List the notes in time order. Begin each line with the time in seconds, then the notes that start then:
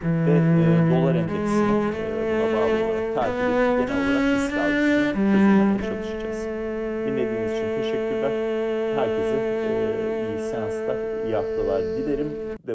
0.02 E3
1.28 G#3
1.92 A3
3.24 B3
3.88 C#4
4.50 D4
5.14 G3
5.81 A3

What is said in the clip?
ve e, dolar endeksini e, buna bağlı olarak takip edip genel olarak risk algısını çözümlemeye çalışacağız. Dinlediğiniz için teşekkürler. Herkese e, iyi seanslar, iyi haftalar dilerim ve